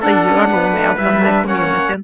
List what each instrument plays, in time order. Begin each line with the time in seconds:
0.00 trombone D4, cello D4, trumpet A4 F#5
0.25 cello C#4
0.51 cello B3, trumpet B4
0.71 cello A3
0.97 cello G3, trombone E4, trumpet E5
1.24 trombone D4
1.44 cello A#3, trombone C#4, trumpet C#5 F#5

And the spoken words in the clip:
Det gjør noe med oss, denne communityen.